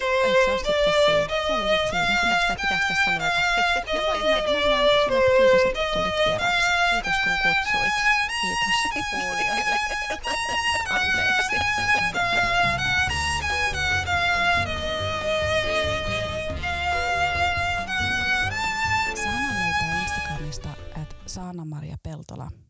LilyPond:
\new Staff \with { instrumentName = "violin" } { \time 4/4 \tempo 4 = 94 c''4 d''4 dis''4 f''4 | g''4 f''4 dis''4 d''4 | c''4 dis''4 f''4 g''4 | gis''4 ais''4 gis''2 |
ais''4 fis''4 gis''4 f''4 | fis''8 ais''8 gis''8 fis''8 f''4 dis''4~ | dis''2 f''2 | fis''4 a''4 gis''2 | }